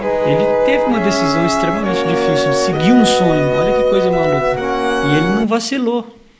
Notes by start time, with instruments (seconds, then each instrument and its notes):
0.00 double bass G#3, trombone D#4, flute G#4, violin B4
0.92 double bass C#4, trombone C#4, violin E5
1.83 double bass A#3, flute F#4, violin C#5
2.73 trombone B3, double bass B3, violin D#5
4.12 violin E5
4.55 double bass A#3, trombone C#4, violin F#5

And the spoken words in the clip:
ele teve uma decisão extremamente difícil de seguir um sonho. Olha que coisa maluca. E ele não vacilou.